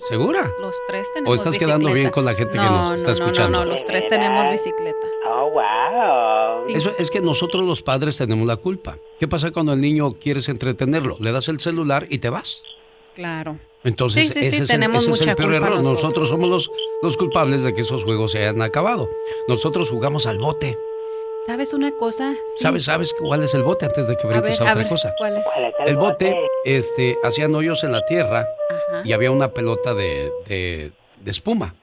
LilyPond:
\new Staff \with { instrumentName = "horn" } { \time 4/4 \tempo 4 = 63 b'2 cis''4 b'4 | a'2 b'2 | a'1~ | a'2.~ a'8 ais'8~ |
ais'4. a'2~ a'8~ | a'1 | ais'8 c''8 d''4 dis''4 d''8 c''8 | ais'4 dis''4 d''8 c''8 b'4 | }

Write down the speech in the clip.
¿Segura? Los tres tenemos ¿O estás quedando bien con la gente que nos está no, escuchando? No, no, no, los tres tenemos bicicleta. Oh, wow. Eso es que nosotros los padres tenemos la culpa. ¿Qué pasa cuando el niño quieres entretenerlo? Le das el celular y te vas. Claro. Entonces, sí, sí, ese sí, es el, tenemos ese es el mucha peor culpa error. nosotros. Nosotros somos los, los culpables de que esos juegos se hayan acabado. Nosotros jugamos al bote. ¿Sabes una cosa? Sí. ¿Sabes, ¿Sabes cuál es el bote antes de que A brinques ver, a, a otra ver, cosa? ¿cuál es? ¿Cuál es el, El bote, este, hacían hoyos en la tierra Ajá, y había una pelota de, de- de espuma.